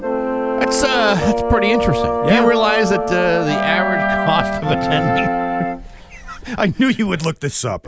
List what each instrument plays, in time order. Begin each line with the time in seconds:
0.00 bassoon A3, clarinet C4, oboe F4, flute C5
1.17 clarinet A#3, bassoon A#3, flute D5
2.35 bassoon A3
3.44 bassoon G3, oboe G4, flute E5
4.62 bassoon F3, clarinet C4, oboe A4, flute F5